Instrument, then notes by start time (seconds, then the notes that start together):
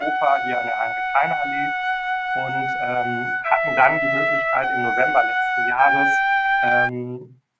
trumpet
0.00 F#5
3.44 E5
4.61 F#5
5.78 G5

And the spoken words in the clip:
Oper hier an der Heinrich-Heine-Allee und ähm, hatten dann die Möglichkeit im November letzten Jahres ähm,